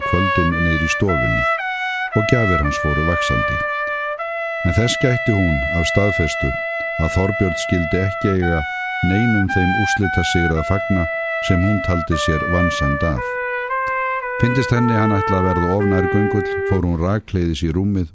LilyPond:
\new Staff \with { instrumentName = "trumpet" } { \time 4/4 \tempo 4 = 114 cis''4 d''4 e''4 fis''4 | e''4 d''2. | e''1~ | e''1 |
fis''2 g''4 fis''4 | e''2. d''4~ | d''4 b'4 c''4 b'4 | a'2 g'2 | }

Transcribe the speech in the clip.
kvöldin niður í stofunni og gjafir hans fóru vaksandi. En þess gætti hún af staðfestu að Þorbjörn skildi ekki eiga neinum þeim úrslita sigrað fagna sem hún taldi sér vansæmd að. Fyndist henni hann ætla að verða ofnær gungull, fór hún rakleiðis í rúmið